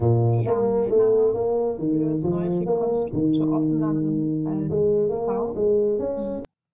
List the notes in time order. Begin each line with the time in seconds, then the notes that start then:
0.00 A#2
0.46 A#3
0.89 A3
1.33 A#3
1.78 D#3
2.23 F3
2.65 A#3
3.12 D#3
4.69 G#3
5.09 A#3
5.55 G#3
5.99 C#4